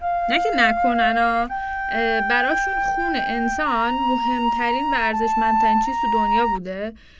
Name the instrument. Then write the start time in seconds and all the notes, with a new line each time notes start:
flute
0.00 F5
1.48 G5
3.64 A#5
5.11 A5
5.83 A#5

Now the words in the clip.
نه که نکنن براشون خون انسان مهمترین و ارزشمندترین چیز تو دنیا بوده.